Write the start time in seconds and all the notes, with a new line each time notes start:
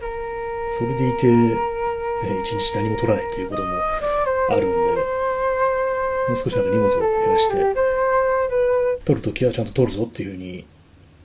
0.00 A#4
3.50 D#5
4.01 D5
4.25 C5
4.50 A#4
4.95 C5
6.50 B4
7.00 A4
7.49 G4
7.75 C5
8.49 B4